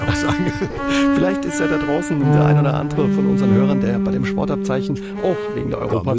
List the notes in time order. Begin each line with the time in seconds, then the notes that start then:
0.00 D4
0.76 C#4
1.46 D4
2.21 D3
2.95 G3
5.15 G#3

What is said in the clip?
auch sagen. Vielleicht ist ja da draußen der ein oder andere von unseren Hörern, der bei dem Sportabzeichen auch wegen der Europawelle